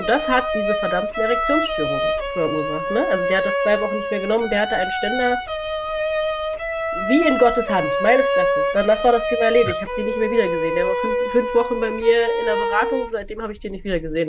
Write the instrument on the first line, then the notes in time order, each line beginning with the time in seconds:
violin
0.00 D#5
1.14 E5
1.67 D#5
2.20 C#5
4.39 F#5
5.46 D#5
6.58 E5
7.67 C#5
8.76 D#5
9.85 B4
12.00 A#4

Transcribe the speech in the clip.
Und das hat diese verdammten Erektionsstörungen verursacht. Ne? Also der hat das zwei Wochen nicht mehr genommen und der hatte einen Ständer wie in Gottes Hand, meine Fresse. Danach war das Thema erledigt. Ich habe den nicht mehr wiedergesehen. Der war fünf, fünf Wochen bei mir in der Beratung. Seitdem habe ich den nicht wiedergesehen.